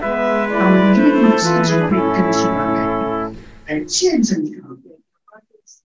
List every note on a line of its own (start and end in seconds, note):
0.00 0.97 G#3
0.00 0.49 B3
0.00 1.19 B4
0.00 0.47 E5
0.49 1.41 E4
0.49 0.95 D5
0.95 1.41 A3
0.95 1.43 C5
1.22 1.68 A4
1.41 1.88 E3
1.41 1.64 F4
1.41 1.90 B4
1.67 1.78 E4
1.67 1.91 G#4
1.78 1.90 D4
1.91 3.33 A2
1.91 3.34 C#4
1.91 3.33 E4
1.91 3.32 A4